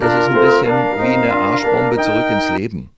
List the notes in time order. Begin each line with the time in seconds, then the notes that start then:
0.00 A#3 D4 F4 A#4
0.33 A3 C4
0.63 A#3 D4 A#4 F5
0.97 C4 D#4
1.29 D4 F4
1.63 A#3 D4
1.96 D#4 G5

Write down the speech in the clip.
das ist ein bisschen wie eine Arschbombe zurück ins Leben.